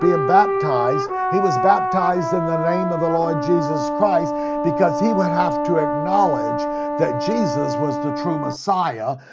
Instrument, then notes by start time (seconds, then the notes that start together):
trombone
0.00 G4
1.08 F#4
2.13 E4
3.22 D4